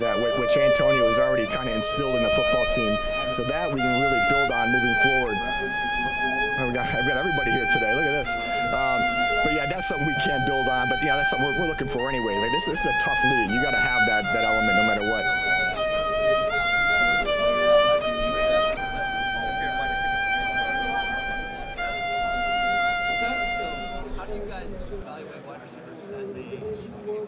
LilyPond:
\new Staff \with { instrumentName = "violin" } { \time 4/4 \tempo 4 = 80 d''2 dis''2~ | dis''4 f''4 g''4 gis''4~ | gis''4 g''2 f''4~ | f''4 g''2. |
ais''4 gis''4 fis''4 f''4 | fis''4 dis''4 f''4 d''4 | dis''4 g''2.~ | g''4 f''2. | }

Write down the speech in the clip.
that, which Antonio has already kind of instilled in the football team. So that we can really build on moving forward. we got, I've got everybody here today. Look at this. Um, but yeah, that's something we can build on. But you know, that's something we're, we're looking for anyway. Like this, this is a tough league. You got to have that that element no matter what. wide receiver depth, and said compared wide receivers to race watch route, sometimes they crash. So how